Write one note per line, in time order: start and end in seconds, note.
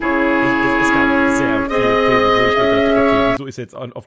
0.00 0.86 C#3
0.00 1.67 E4
0.00 1.69 G#4
0.00 1.68 C#5
0.86 1.69 C#4
1.68 2.54 C4
1.68 3.37 G#4
1.68 2.52 D#5
1.68 2.95 D#5
2.54 3.37 C#4
2.54 3.37 E5
2.95 3.37 C#5